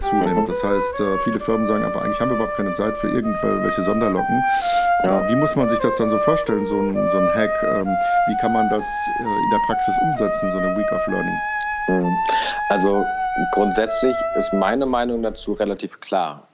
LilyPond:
\new Staff \with { instrumentName = "flute" } { \time 4/4 \tempo 4 = 130 g'8 a'8 b'4 cis''4 d''4~ | d''2. dis''4~ | dis''4 g''4 f''4 dis''4 | d''8 c''8 d''4 ais'4 d''4 |
dis''4 f''4 fis''4 gis''4 | ais''4 fis''4 dis''2 | gis''2 a''4 gis''4 | fis''2 e''2 | }